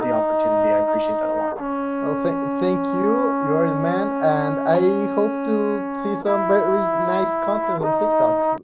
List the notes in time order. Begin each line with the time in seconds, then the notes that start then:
0.00 D#4
1.59 C#4
6.25 E4
7.82 D#4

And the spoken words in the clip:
the opportunity. I appreciate that a lot. Oh, th- thank you. You are the man, and I hope to see some very nice content on TikTok.